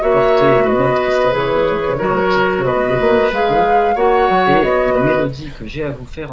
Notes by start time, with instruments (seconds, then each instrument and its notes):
0.00 bassoon A#3, clarinet F#4, oboe C#5, flute E5
0.64 bassoon B3, oboe B4, flute D#5
1.30 bassoon E3, clarinet G#4
1.37 flute C#5
1.98 bassoon F#3, clarinet F#4, oboe A#4
2.64 bassoon B3, oboe B4, flute D#5
3.00 bassoon A#3
3.31 bassoon G#3, clarinet G#4, flute F5
3.95 bassoon A#3, clarinet F#4, oboe C#5, flute F#5
4.29 bassoon F#3
4.62 bassoon B3, flute D#5
4.95 oboe B4